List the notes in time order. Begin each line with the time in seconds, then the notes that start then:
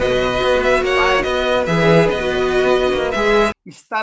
0.00 B2 F#4 B4 D#5
0.42 B3
0.62 E5
0.82 A#3 C#5 F#5
1.22 B3 B4 D#5
1.66 E3 G#4 E5
2.10 B3 D#5
2.19 F#4
2.92 A#3
3.11 G#3 G#4 E5